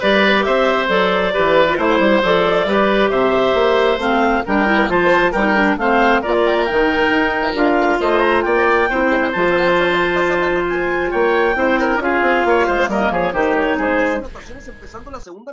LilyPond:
<<
  \new Staff \with { instrumentName = "clarinet" } { \time 4/4 \tempo 4 = 135 d''4 e''4 d''2 | c''4 d''2 e''4~ | e''4 f''4 g''4 a''4 | g''4 f''4 d''4 g''4~ |
g''4 f''4 dis''8 ais''8 g''4~ | g''4 a''2. | gis''4 g''2 f''4~ | f''4 dis''8 cis''8 c''8 cis''8 c''4 | }
  \new Staff \with { instrumentName = "oboe" } { \time 4/4 b'4 c''2 b'4 | c''2 b'4 c''4~ | c''2 ais'4 c''4 | ais'4 c''4 ais'2~ |
ais'2 c''4 d''4 | c''1~ | c''4 cis''4 c''8 ais'8 gis'4 | cis''8 c''8 ais'8 gis'8 g'4 gis'4 | }
  \new Staff \with { instrumentName = "clarinet" } { \time 4/4 g'2 a'4 g'8. f'16 | e'4 a'4 g'2~ | g'4 c'4 d'8 e'8 f'4 | dis'8 d'8 c'4 f'4 dis'4~ |
dis'4 f'2. | e'4 f'2.~ | f'2 e'4 f'4~ | f'4 ais4 dis'2 | }
  \new Staff \with { instrumentName = "bassoon" } { \time 4/4 g4 c'4 fis4 e4 | a8 g8 f4 g4 c4 | ais4 a4 g4 f4 | g4 a4 ais4 dis4 |
dis'4 d'4 a4 ais4 | c'4 f2.~ | f4 ais4 c'4 cis'8 c'8 | ais8 gis8 g8 f8 dis4 gis4 | }
>>